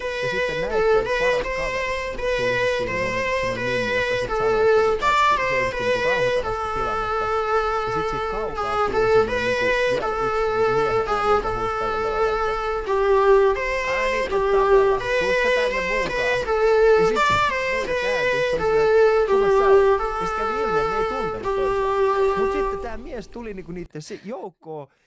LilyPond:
\new Staff \with { instrumentName = "viola" } { \time 4/4 \tempo 4 = 84 b'4 a'8 b'8 c''4 b'4 | c''4 b'4 a'4 d''8 c''8 | b'4 a'2. | gis'8 a'8 b'4 a'4. gis'8 |
a'2 g'4 c''4 | g'4 b'4 c''8 b'8 a'4 | d''8 c''8 b'4 a'4 g'4 | a'2 g'2 | }